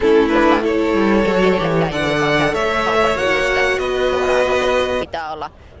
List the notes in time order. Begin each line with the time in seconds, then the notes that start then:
0.00 A3 C#4 E4 A4
0.28 D4 B4
0.61 E4 A4 C#5
0.93 G3
1.25 F#3 F#4
1.57 E3 G4
1.91 D3 A4 D5 F#5
2.53 A3 C#5 E5
3.15 A#3 F#4 F#5
3.78 B3 B4 D#5